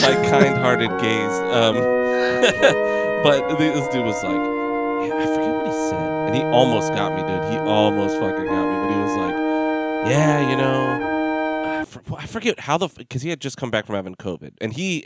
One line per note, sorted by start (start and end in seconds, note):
0.00 0.87 F3
0.00 0.85 G#3
0.00 0.85 G#4
0.00 0.86 F5
0.86 1.70 F#3
0.86 1.71 C#4
0.86 1.73 A#4
0.86 1.71 F#5
1.70 2.54 B3
1.70 2.56 B3
1.70 2.55 F#4
1.70 3.36 D#5
2.54 3.37 G#3
2.54 3.35 D#4
2.54 4.24 B4
3.35 3.77 C#4
3.35 4.21 C#4
3.35 5.05 F5
3.83 4.25 D#4
4.24 5.08 D4
4.24 5.08 F4
4.24 11.84 A#4
5.08 8.46 D#4
5.08 5.93 D#4
5.08 8.45 G5
5.95 7.60 D#3
7.60 8.45 D#4
8.45 9.29 D4
8.45 9.32 F4
8.45 9.27 G#5
9.27 10.14 D#4
9.27 10.12 G5
10.14 11.02 D4
10.14 10.98 F4
10.14 11.00 G#5
11.00 11.84 D#4
11.00 11.84 G5